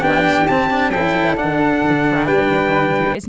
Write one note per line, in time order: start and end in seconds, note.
0.00 0.46 B3
0.00 0.45 D4
0.00 0.90 G4
0.00 0.47 G5
0.47 0.93 C4
0.47 0.70 C4
0.47 0.91 A5
0.70 0.92 D4
0.91 1.36 C#4
0.91 1.37 E4
0.91 2.25 A4
0.91 1.35 G5
1.36 1.81 D4
1.36 3.15 D4
1.36 2.26 F#5
1.81 2.26 D3
2.25 3.15 G3
2.25 3.15 B4
2.25 3.15 G5